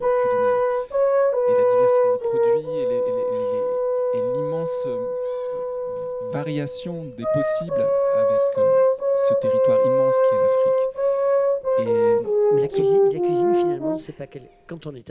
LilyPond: \new Staff \with { instrumentName = "horn" } { \time 4/4 \tempo 4 = 137 b'2 cis''4 b'4~ | b'4 ais'4 b'2~ | b'1~ | b'1~ |
b'8 dis''4 cis''2 c''8~ | c''8 cis''4 c''2~ c''8~ | c''4 cis''4. c''8 ais'4 | gis'4 g'4 f'4. dis'8 | }